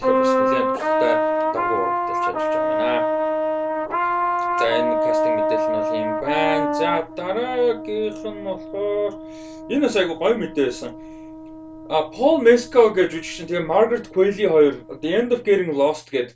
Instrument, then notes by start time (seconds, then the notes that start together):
trombone
0.01 C4
0.80 D#4
1.56 F4
2.33 D#4
3.91 F4
4.68 D#4
6.24 D4
7.02 D#4